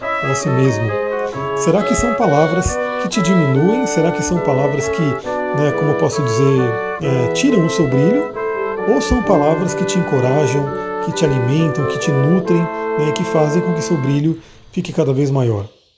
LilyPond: <<
  \new Staff \with { instrumentName = "trumpet" } { \time 4/4 \tempo 4 = 135 e''4 dis''2 cis''4 | e''4 fis''4 d''4 e''4 | fis''4.~ fis''16 e''2 d''16~ | d''4.~ d''16 cis''4 d''4 e''16~ |
e''2~ e''8. c''4 d''16~ | d''4 c''8. b'2~ b'16 | a'4 b'4 d''2 | c''1 | }
  \new Staff \with { instrumentName = "horn" } { \time 4/4 dis''8 cis''4. c''4 gis'4 | cis''2 b'4 a'4~ | a'4.~ a'16 b'4 a'8 g'8 fis'16~ | fis'8. e'4 a'2 gis'16~ |
gis'8. a'4 b'4 a'4~ a'16~ | a'8. g'16 fis'8. g'2~ g'16 | a'4 g'4 fis'4 e'4~ | e'1 | }
  \new Staff \with { instrumentName = "trombone" } { \time 4/4 e'8 gis'8 a'8 dis'8 gis'8 fis'8 e'4 | gis'4 fis'2 e'4 | d'2~ d'8. cis'4 d'16~ | d'8. b4 e'4 fis'4 b16~ |
b8. c'4 b4 e'4 d'16~ | d'1~ | d'2~ d'8 c'8 b4 | a1 | }
  \new Staff \with { instrumentName = "tuba" } { \time 4/4 cis'4 fis4 gis4 cis4 | cis'4 ais4 b4 cis'4 | d'4.~ d'16 gis4 a4 b16~ | b8. gis4 a4 fis4 e16~ |
e8. a4 gis4 a8 g8 fis16~ | fis8. d4 g2~ g16 | fis4 g4 b8 a8 gis4 | a1 | }
>>